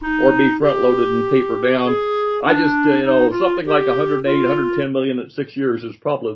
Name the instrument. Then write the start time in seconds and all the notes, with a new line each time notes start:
clarinet
0.01 D#4
0.60 G4
1.83 G#4
2.44 D4
3.03 D#4
3.30 F4
3.65 G4
4.23 F4